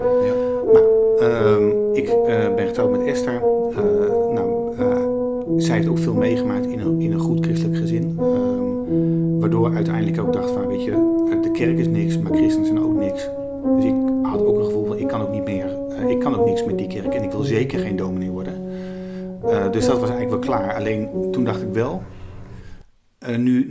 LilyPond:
\new Staff \with { instrumentName = "tuba" } { \time 4/4 \tempo 4 = 88 b4 a4 gis4 ais4 | b4 ais8 gis8 ais4 b4 | e4 b4 e2 | b4 e2 b4 |
e'4 e4 dis'4 cis'4 | c'4 gis4 cis'4. b8 | ais8 fis8 cis'8 cis8 fis2~ | fis8 ais8 b4 cis'4 fis4 | }